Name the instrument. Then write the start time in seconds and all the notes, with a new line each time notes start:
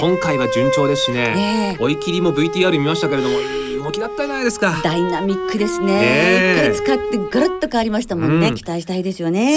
violin
0.00 C5
1.15 A#4
1.76 G#4
4.70 A#4
5.28 F#4
5.59 F4
6.17 F#4
6.45 G#4
7.32 F#4